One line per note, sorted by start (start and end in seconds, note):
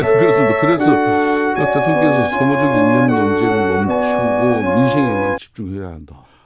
0.00 0.76 A3
0.00 0.79 A4
0.00 0.77 C#5
0.00 0.78 E5
0.76 1.53 D4
0.76 2.31 F#4
0.76 1.56 A4
0.76 1.55 F#5
1.55 1.93 C#4
1.55 2.33 D5
1.55 3.08 G#5
1.93 2.31 B3
2.31 2.69 C#4
2.31 3.08 F4
2.31 3.07 C#5
2.72 3.47 D4
3.07 4.63 F#4
3.07 3.84 A4
3.07 3.85 F#5
3.47 3.85 C#4
3.86 4.63 B3
3.86 4.60 D5
3.86 5.38 G#5
4.60 5.38 C#4
4.60 5.38 F4
4.60 4.99 C#5
5.01 5.38 B4